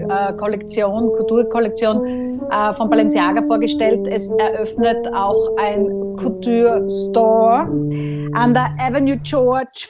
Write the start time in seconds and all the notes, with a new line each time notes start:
0.00 G#3
0.98 A3
1.91 B3
2.37 C#4
2.86 D4
3.81 G3
4.28 A3
4.77 A#3
5.28 A3
5.73 G3
6.19 F#3
6.68 G3
7.65 D3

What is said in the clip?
äh, Kollektion, Couture-Kollektion äh, von Balenciaga vorgestellt, es eröffnet auch ein Couture Store an der Avenue George